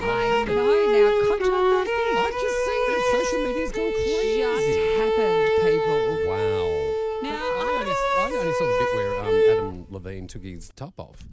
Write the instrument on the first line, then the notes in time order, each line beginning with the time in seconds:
violin
0.00 A#4
0.47 G#4
1.40 F#4
1.85 A#4
2.31 B4
3.72 A4
7.39 B4
7.85 C#5
8.30 B4
9.24 A4